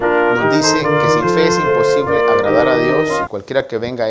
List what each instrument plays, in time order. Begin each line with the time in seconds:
0.00 tuba A#3, trombone D4, horn F4, trumpet A#4
0.38 tuba D#3, trombone D#4, horn G4
0.62 horn A4, trumpet C5
0.81 tuba D3, trombone F4, horn A#4, trumpet D5
1.03 tuba D#3
1.21 tuba F3, horn A4, trumpet C5
1.64 tuba A3, horn C5
2.03 tuba A#3, horn A#4, trumpet D5
2.44 tuba D#3, trombone G4, trumpet D#5
2.86 tuba D#4
3.06 tuba C#4, trombone F4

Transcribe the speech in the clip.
nos dice que sin fe es imposible agradar a Dios y cualquiera que venga a